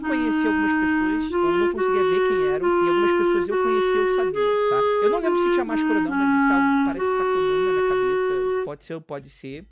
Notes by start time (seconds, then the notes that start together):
0.00 D#4
1.30 F4
1.74 F#4
2.59 F4
3.47 F#4
4.32 G#4
5.21 F4
5.64 D#4
6.07 C#4
6.95 F#4